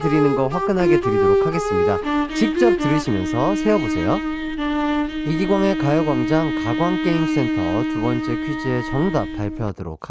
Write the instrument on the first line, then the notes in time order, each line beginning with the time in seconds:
viola
0.00 G#4
0.50 G4
0.79 F4
1.02 G4
1.52 G#4
2.03 D4
2.29 D#4
2.54 F4
2.78 D4
3.05 D#4
4.57 D4
5.08 D#4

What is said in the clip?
드리는 거 화끈하게 드리도록 하겠습니다. 직접 들으시면서 세어보세요. 이기광의 가요광장 가광게임센터 두 번째 퀴즈의 정답 발표하도록